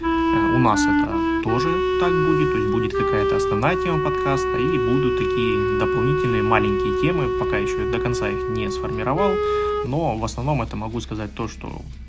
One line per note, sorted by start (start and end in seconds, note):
0.00 0.70 E4
0.70 1.06 D4
1.08 1.44 E4
1.45 2.90 F#4
2.90 3.63 G4
3.63 9.12 F#4
9.14 9.86 G#4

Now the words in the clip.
Э, у нас это тоже так будет, то есть будет какая-то основная тема подкаста и будут такие дополнительные маленькие темы, пока еще до конца их не сформировал, но в основном это могу сказать то, что